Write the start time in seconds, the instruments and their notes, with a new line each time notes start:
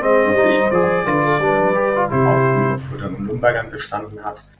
0.00 tuba G#3, trombone C4, horn C5, trumpet D#5
0.33 tuba G3, trombone D#4
0.70 tuba F3, trombone G#4, trumpet D5
1.06 tuba D3, trombone F4, horn B4
1.25 horn A4
1.39 tuba G3, trombone D4, horn B4
1.74 trombone G4
1.95 trombone F4
2.09 tuba C3, trombone E4, horn G4, trumpet C5